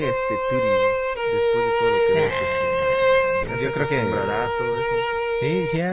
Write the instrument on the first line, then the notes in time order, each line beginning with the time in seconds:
violin
0.00 C5
1.15 A#4
2.29 C5
3.47 A#4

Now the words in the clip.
este Turi después de todo lo que veo? Nah, yo creo que- todo eso. Sí, sí,